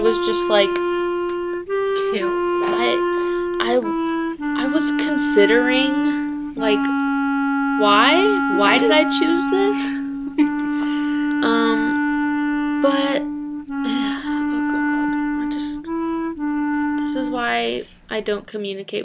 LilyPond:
\new Staff \with { instrumentName = "clarinet" } { \time 4/4 \tempo 4 = 110 f'2. g'4 | f'2. e'4 | d'1 | cis'1~ |
cis'2. d'4~ | d'1~ | d'4 cis'4 d'2~ | d'4 e'4 d'2 | }